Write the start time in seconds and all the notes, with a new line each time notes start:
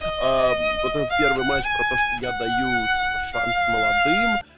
0.01 D#5
1.10 F5
1.38 F#5
1.63 G#5
2.22 F#5
3.33 F5